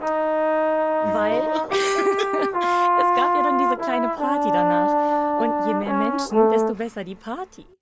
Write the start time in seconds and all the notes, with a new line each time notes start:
0.00 D#4
1.70 G4
2.53 F4
3.79 E4
4.18 D4
5.86 C#4
6.32 A3